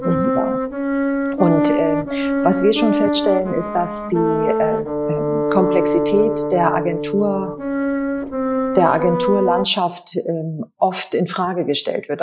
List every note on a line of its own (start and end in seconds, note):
0.00 0.69 C4
0.70 1.36 C#4
1.36 2.05 D4
2.05 2.73 C#4
2.73 3.42 D4
3.44 4.13 G#3
4.13 4.82 A3
4.84 7.56 D3
7.56 8.25 C#4
8.30 8.96 C4
8.96 9.64 B3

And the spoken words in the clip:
sozusagen. Mhm. Und äh, was wir schon feststellen, ist, dass die äh, äh, Komplexität der Agentur der Agenturlandschaft ähm, oft in Frage gestellt wird.